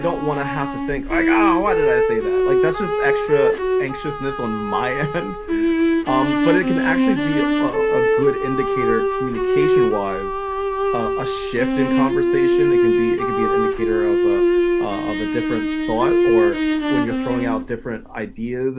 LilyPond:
\new Staff \with { instrumentName = "viola" } { \time 4/4 \tempo 4 = 109 cis'2 e'4 a'4 | fis'4 gis'4 a'8 fis'8 gis'4~ | gis'2 e'4 d'4 | c'4 d'4 a'4 g'4~ |
g'4 fis'4 g'2~ | g'4 c'4 f'2 | g'4 f'2 dis'4~ | dis'4 f'4 dis'8 d'8 c'4 | }